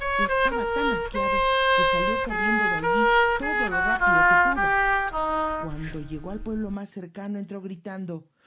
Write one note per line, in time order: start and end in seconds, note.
0.00 0.28 C#5
0.28 0.51 C5
0.51 1.08 A#4
1.14 2.28 C5
2.29 2.82 G#4
2.82 3.39 A#4
3.41 3.70 G#4
3.70 3.99 F#4
3.99 4.55 F4
4.55 5.11 G4
5.11 5.68 D#4